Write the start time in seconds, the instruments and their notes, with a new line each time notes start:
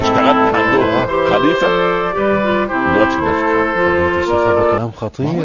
0.00 bassoon A3, clarinet C4, oboe E4, flute A4
0.51 clarinet E4, oboe A4, flute C5
0.80 oboe B4
1.04 bassoon E3, clarinet G4, oboe C5
1.59 bassoon F3, clarinet A4, flute D5
2.12 bassoon G3, clarinet G4, oboe B4
2.42 clarinet F4
2.67 bassoon C3, clarinet E4, oboe G4, flute C5
3.20 bassoon A3, oboe A4
3.73 bassoon F3, clarinet F4
4.25 bassoon A#3, oboe A#4, flute D5
4.54 oboe A4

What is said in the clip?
اشتغلت عندهم خليفة لوجه الله سبحانه. فضيلة الشيخ هذا كلام خطير.